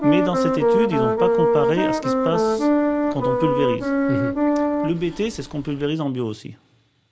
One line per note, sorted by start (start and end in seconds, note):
0.00 0.29 D4
0.31 0.59 C4
0.59 0.88 A#3
0.90 1.16 A3
1.16 1.73 A#3
1.75 2.02 D#4
2.02 2.31 C4
2.31 2.57 A3
2.57 3.15 D4
3.19 3.77 B3
3.79 4.34 C#4
4.34 4.91 D4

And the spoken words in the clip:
Mais dans cette étude, ils n'ont pas comparé à ce qui se passe quand on pulvérise. Mhm. Le BT, c'est ce qu'on pulvérise en bio aussi.